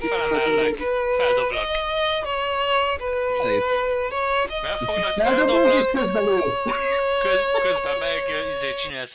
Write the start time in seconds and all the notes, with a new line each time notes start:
0.00 A#4
0.79 B4
1.52 D#5
2.24 C#5
2.99 B4
4.10 C#5
4.49 D#5
5.23 C5
5.96 C#5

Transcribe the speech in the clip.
Felemellek, feldoblak. Elég. Megfoglak, Feldobunk és feldoblak, közben lősz. köz, közben meg izé, csinálsz